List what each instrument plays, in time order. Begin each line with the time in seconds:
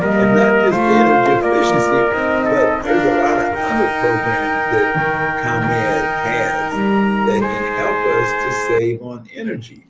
0.00 double bass G3, horn A#3, trumpet A#4, flute D#5
0.71 double bass A3, horn F4, trumpet C5, flute F5
1.41 double bass A#3, trumpet A#4, flute D5
2.12 double bass C4, horn D#4, flute D#5
2.44 trumpet A4
2.82 double bass D4, horn F4, trumpet A#4, flute F5
3.54 double bass D#4, horn D#4, flute G5
4.95 double bass D#3
5.67 double bass D#4
6.70 double bass G3, flute A#5
7.40 double bass G#3, trumpet C5, flute G#5